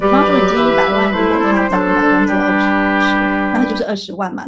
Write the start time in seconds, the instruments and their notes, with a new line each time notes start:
0.00 bassoon G3, clarinet G4, oboe B4, flute D5
0.26 bassoon F#3
0.55 bassoon E3, flute E5
0.86 bassoon G3
1.12 bassoon A3, clarinet E4, flute C5
1.39 bassoon G3, oboe A4
1.54 oboe G4
1.68 bassoon F#3, clarinet D4, oboe A4
2.00 bassoon D3
2.25 bassoon G3, oboe G4, flute B4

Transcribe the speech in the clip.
比方说，你今天一百万，如果它涨了百分之二十，那它就是二十万嘛。